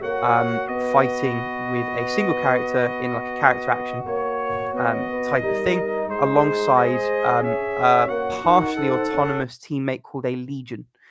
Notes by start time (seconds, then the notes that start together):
0.00 A#3 F#4 C#5 F#5
0.67 B3 B4 D#5
4.05 A#3 C#5
4.72 B3 D#5
5.09 B4
5.41 G3 D#4 A#4
6.05 G#3 G#4 C5
6.74 G#4 C5 D#5
7.40 C#4 C#5 E5
8.07 A#3 F#4 F#5
8.44 D#4 A#4
8.75 A4 C5
9.10 C#4 C#5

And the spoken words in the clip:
um, fighting with a single character in like a character action um, type of thing, alongside um, a partially autonomous teammate called a Legion.